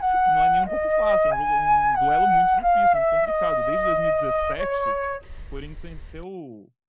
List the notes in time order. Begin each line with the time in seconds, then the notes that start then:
0.00 F#5
0.66 D#5
1.31 G#5
1.95 F#5
2.61 F5
2.94 E5
3.25 D#5
4.57 C#5